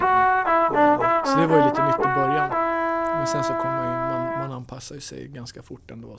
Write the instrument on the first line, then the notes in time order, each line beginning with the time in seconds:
trombone
0.00 F#4
0.45 E4
0.74 D4
1.01 E4
1.23 C#4
1.49 D4
1.74 E4
2.01 F#4
2.51 E4